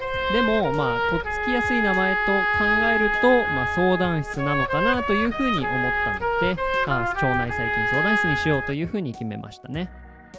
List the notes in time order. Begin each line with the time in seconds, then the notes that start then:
0.00 C5
0.63 A#4
1.24 G#4
4.38 C#5
4.68 C5
4.96 C#5
5.30 D#5
5.61 G#4
6.20 A#4
6.57 C5
6.87 F4
7.14 G4
7.48 G#4